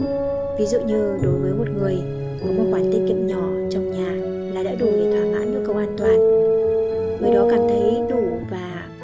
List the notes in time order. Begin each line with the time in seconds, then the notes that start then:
0.00 C#4
1.21 C#3
2.42 F#3
4.80 G#3
6.00 A3
7.22 A#3